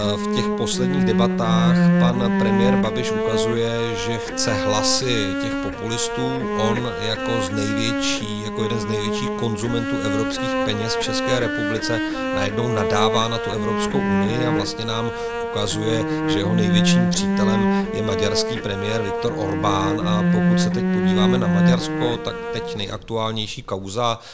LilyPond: \new Staff \with { instrumentName = "cello" } { \time 4/4 \tempo 4 = 84 gis4 fis4 f4 g4 | a4 ais4 c'4 cis'4 | ais4 gis8 ais8 c'8 cis'4 gis8~ | gis4. cis'4 c'8 ais8 c'8 |
d'8 dis'8 c'8 a4 ais8 gis8 g8 | dis8 ais4. dis4 f4 | g4 a4 ais4 dis4 | f4 fis4 f8 dis8 ais4 | }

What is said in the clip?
v těch posledních debatách pan premiér Babiš ukazuje, že chce hlasy těch populistů. On jako, z největší, jako jeden z největších konzumentů evropských peněz v České republice najednou nadává na tu Evropskou unii a vlastně nám ukazuje, že jeho největším přítelem je maďarský premiér Viktor Orbán a pokud se teď podíváme na Maďarsko, tak teď nejaktuálnější kauza